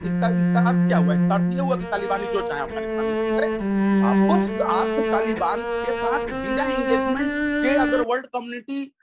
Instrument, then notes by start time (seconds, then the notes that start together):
cello
0.03 F3
1.80 A#3
2.70 A3
3.59 G3
4.47 A3
5.38 A#3
6.29 C4
7.16 D4